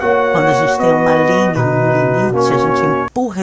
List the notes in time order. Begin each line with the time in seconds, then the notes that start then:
0.00 A#3 F#4 C#5 F#5
0.77 B3 B4 D#5
1.55 B2 D#4 F#4 B4
2.32 A#3 C#4 C#5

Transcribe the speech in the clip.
Quando a gente tem uma linha, um limite, a gente empurra